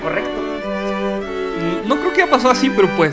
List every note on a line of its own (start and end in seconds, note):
0.00 0.31 B3
0.00 0.62 D4
0.00 0.61 F#4
0.00 1.20 D5
0.31 0.61 A3
0.61 1.22 G3
0.61 1.24 G4
0.61 1.22 B4
1.20 1.83 C#4
1.20 1.52 F#4
1.20 2.45 A4
1.20 1.81 E5
1.52 1.83 E4
1.85 2.46 D4
1.85 2.77 D4
1.85 2.46 F#5
2.45 3.06 G3
2.45 3.06 B4
2.45 3.06 G5
2.77 3.06 G4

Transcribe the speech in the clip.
correcto. No creo que haya pasado así, pero puede